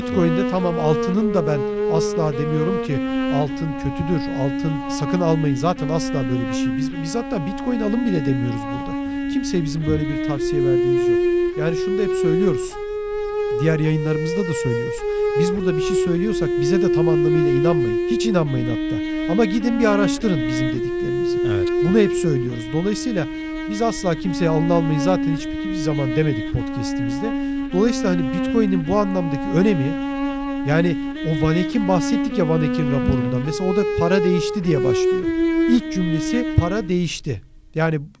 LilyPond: \new Staff \with { instrumentName = "viola" } { \time 4/4 \tempo 4 = 52 b8 ais8 gis4 ais8 c'8 cis'4~ | cis'4 c'4 cis'2~ | cis'8 dis'8 f'4 fis'4 gis'4 | ais'4 gis'8 fis'8 f'2 |
dis'4 cis'8 dis'8 f'4. dis'8~ | dis'4 cis'4 dis'4 cis'4 | c'4 cis'2 dis'8 cis'8 | b4 gis'4 fis'8 e'8 dis'4 | }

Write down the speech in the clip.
Bitcoin'de tamam altının da ben asla demiyorum ki altın kötüdür. Altın sakın almayın. Zaten asla böyle bir şey. Biz biz hatta Bitcoin alın bile demiyoruz burada. Kimseye bizim böyle bir tavsiye verdiğimiz yok. Yani şunu da hep söylüyoruz. Diğer yayınlarımızda da söylüyoruz. Biz burada bir şey söylüyorsak bize de tam anlamıyla inanmayın. Hiç inanmayın hatta. Ama gidin bir araştırın bizim dediklerimizi. Evet. Bunu hep söylüyoruz. Dolayısıyla biz asla kimseye alın almayın zaten hiçbir zaman demedik podcast'imizde. Dolayısıyla hani Bitcoin'in bu anlamdaki önemi yani o Van Eck'in bahsettik ya Van Eck'in raporundan. Hı hı. Mesela o da para değişti diye başlıyor. İlk cümlesi para değişti. Yani